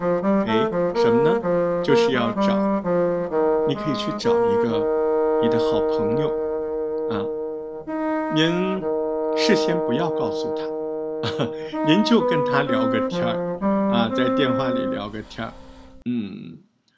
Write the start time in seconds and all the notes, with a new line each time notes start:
0.00 F3
0.22 G3
0.47 A3
0.70 F3
0.93 A#3
1.42 F3
1.86 A#3
2.13 G#3
2.35 G3
2.83 F3
3.29 D#3
3.73 G#3
4.23 A#3
4.67 D#3
7.86 D#4
8.79 D#3
11.71 D#4
12.17 B3
12.65 C4
13.10 F3
13.60 G3
14.08 C4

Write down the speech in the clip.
哎，什么呢？就是要找，你可以去找一个你的好朋友，啊，您事先不要告诉他，啊 您就跟他聊个天儿，啊，在电话里聊个天儿，嗯，